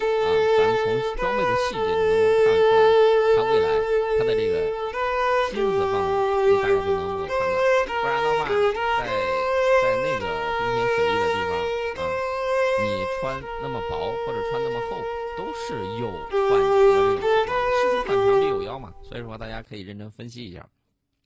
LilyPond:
\new Staff \with { instrumentName = "violin" } { \time 4/4 \tempo 4 = 103 a'2 b'4 a'4~ | a'1~ | a'8 b'4 g'2~ g'8~ | g'8 c''4 ais'4 gis'8 ais'8 c''8~ |
c''4. ais'2~ ais'8~ | ais'8 c''2~ c''8 ais'4~ | ais'1 | g'4. a'8 b'4 g'4 | }